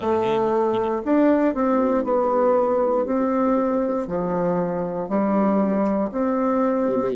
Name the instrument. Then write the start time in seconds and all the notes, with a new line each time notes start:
bassoon
0.00 A3
1.04 D4
1.54 C4
2.03 B3
3.05 C4
4.07 F3
5.08 G3
6.11 C4